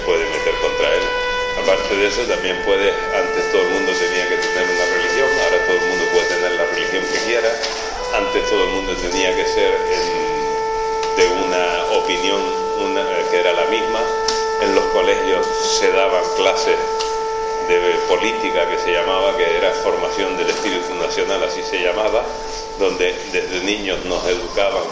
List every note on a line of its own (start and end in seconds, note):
0.00 2.26 B4
2.27 7.93 A4
7.95 9.08 B4
9.09 23.81 A4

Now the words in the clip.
puede meter contra él. Aparte de eso, también puede, antes todo el mundo tenía que tener una religión, ahora todo el mundo puede tener la religión que quiera, antes todo el mundo tenía que ser de una opinión una, que era la misma. En los colegios se daban clases de política que se llamaba, que era formación del espíritu nacional, así se llamaba, donde desde niños nos educaban